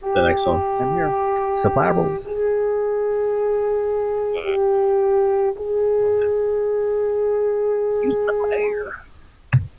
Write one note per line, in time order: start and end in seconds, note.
0.02 2.24 G4
2.25 4.44 G#4
4.44 5.55 G4
5.56 8.88 G#4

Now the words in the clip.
The next one. I'm here. Supply roll. Using up my air.